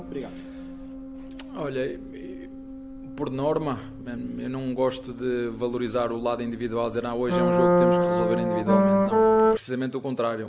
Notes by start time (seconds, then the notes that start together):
0.00 C4
7.29 F3
8.65 G3
9.09 A3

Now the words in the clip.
Obrigado. Olha, por norma, eu não gosto de valorizar o lado individual, dizer ah, hoje é um jogo que temos que resolver individualmente. Não, precisamente o contrário.